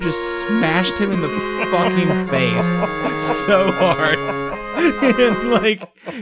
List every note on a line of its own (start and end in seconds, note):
0.00 1.14 A#3
0.00 1.13 F4
0.00 1.12 A#4
0.00 1.11 C#5
1.11 1.70 G#3
1.11 2.25 F#4
1.11 2.26 C5
1.11 2.24 D#5
1.72 2.27 F#3
2.25 2.84 F3
2.25 5.08 G#4
2.25 4.51 C#5
2.25 4.52 F5
2.86 3.40 D#3
3.40 4.52 C#3
4.51 5.65 G#3
4.51 5.65 C5
4.51 5.66 D#5
5.12 5.66 F#4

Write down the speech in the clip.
just smashed him in the fucking face so hard. and like,